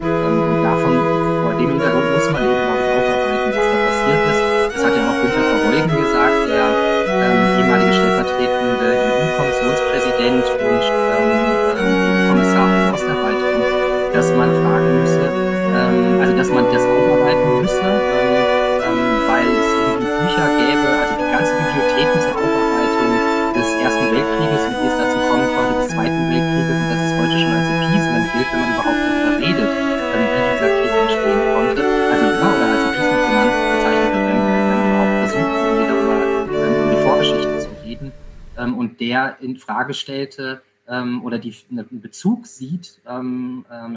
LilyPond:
<<
  \new Staff \with { instrumentName = "violin" } { \time 4/4 \tempo 4 = 51 b'4. cis''8 dis''4 e''4 | fis''4 e''8 dis''8 e''4 dis''4~ | dis''4 e''4 fis''8 e''8 d''4 | cis''2 b'4 d''4 |
e''4 fis''4 gis''4 a''4 | gis''8 fis''4. gis''2~ | gis''4 e''2 fis''4~ | fis''4 e''2 d''4 | }
  \new Staff \with { instrumentName = "clarinet" } { \time 4/4 gis'4. ais'8 b'2 | ais'4 gis'8 b'4 ais'8 b'4~ | b'2 ais'4 fis'4 | g'4 fis'2 b'4~ |
b'8 a'4. b'4 a'4 | cis''4 b'2.~ | b'4 cis''4. b'8 a'4 | b'2 a'8 g'8 fis'4 | }
  \new Staff \with { instrumentName = "saxophone" } { \time 4/4 e'2 fis'4 gis'4 | cis'8 dis'8 e'8 gis'8 fis'2~ | fis'4 gis'4 cis'4 b4~ | b4~ b16 ais8. d'4 fis'4 |
e'4 d'2 e'4~ | e'4 dis'4 e'2~ | e'2 g'16 a'16 g'8 fis'8 e'8 | d'2 cis'4 a4 | }
  \new Staff \with { instrumentName = "cello" } { \time 4/4 e2 b4 gis4 | ais8 c'16 b16 cis'4 fis4 b4 | ais4 gis4 fis4 b4 | e4 fis4 b,4 b4 |
cis'4 d'4 b4 cis'4 | a4 b4 e2 | e'8 d'8 cis'8 b8 a4 d'8 cis'8 | b8 a8 g4 a4 d4 | }
>>